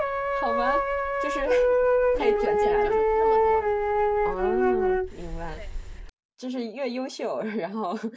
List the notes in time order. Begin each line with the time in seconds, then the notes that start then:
0.00 C#5
1.45 B4
2.19 G#4
2.89 A4
3.61 G#4
4.34 F#4